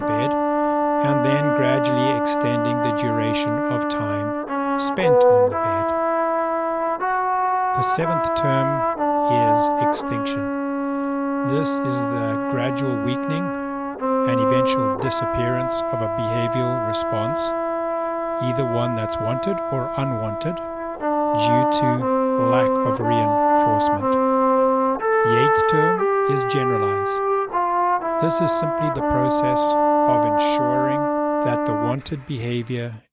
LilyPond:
\new Staff \with { instrumentName = "trombone" } { \time 4/4 \tempo 4 = 60 d'1~ | d'8 cis'8 b8 e'4. fis'4 | e'4 d'4 cis'2~ | cis'2 c'4 e'4~ |
e'1~ | e'4 d'4 c'4 d'4 | c'4 a'4 g'4. f'8 | e'4 d'2. | }